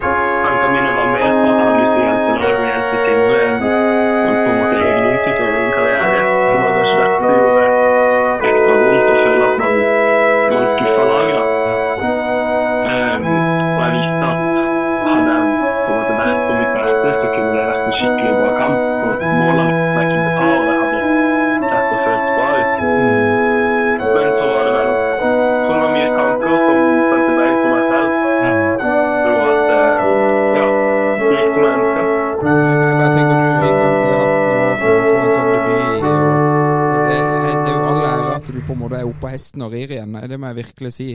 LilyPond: <<
  \new Staff \with { instrumentName = "trumpet" } { \time 4/4 \tempo 4 = 50 cis''4 gis''4 fis''2 | e''2 dis''4 b'4 | e''8. fis''2~ fis''16 gis''4~ | gis''2 fis''2 |
gis''2 a''4 gis''4 | fis''2 gis''2 | fis''4 e''2 fis''4 | e''2 d''2 | }
  \new Staff \with { instrumentName = "horn" } { \time 4/4 gis'2 cis''4 dis''4~ | dis''8 cis''8 b'8 ais'8 b'4 fis'4 | b'4 cis''4 b'2~ | b'4 cis''2 b'4~ |
b'2 cis''4 gis'4 | cis''4 b'2~ b'8 cis''8 | d''4 b'4 a'2 | b'4 a'2. | }
  \new Staff \with { instrumentName = "trombone" } { \time 4/4 f'4 dis'4 ais'4 gis'4~ | gis'4 fis'2 dis'4 | e'2 dis'4 e'4~ | e'2. dis'4 |
e'1~ | e'4 dis'4 e'2 | d'2 cis'4 d'4~ | d'4 cis'4 fis'2 | }
  \new Staff \with { instrumentName = "tuba" } { \time 4/4 cis'4 c'4 ais4 c'4 | cis'4 fis4 b4 a4 | gis4 a4 b4 e4 | e'8 dis'8 cis'8 b8 a4 b4 |
e4 e'8 dis'8 cis'4 b4 | a4 b4 e'2 | b8 a8 g4 a4 d4 | g4 a4 d2 | }
>>